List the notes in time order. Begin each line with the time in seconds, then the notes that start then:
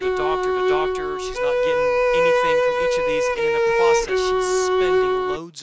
0.01 F#4
1.34 B4
3.36 A#4
4.08 F#4